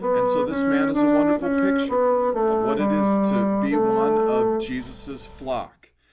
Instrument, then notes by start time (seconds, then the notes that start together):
bassoon
0.00 B3
0.49 C#4
0.93 D4
1.40 C#4
1.88 B3
2.33 A3
2.77 G3
3.70 A3